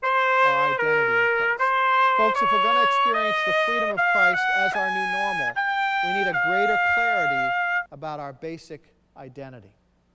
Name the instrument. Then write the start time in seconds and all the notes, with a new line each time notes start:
trumpet
0.02 C5
0.78 A#4
1.58 C5
2.34 C#5
3.13 D#5
3.97 F5
4.33 F#5
4.73 G#5
5.55 G5
6.33 F5